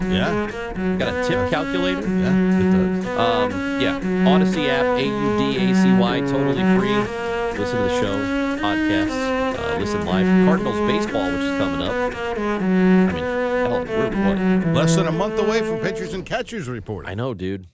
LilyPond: \new Staff \with { instrumentName = "cello" } { \time 4/4 \tempo 4 = 119 fis8 gis8 ais8 fis8 b4 cis'4 | fis2 b4 cis'4 | fis4 b4 gis4 fis4 | cis4 fis8 gis8 ais4 b4 |
cis'4 dis'4 c'4 ais8 gis8 | fis4 gis4 cis'4. b8 | ais8 gis8 fis4 b4. a8 | g8 fis8 e4 a2 | }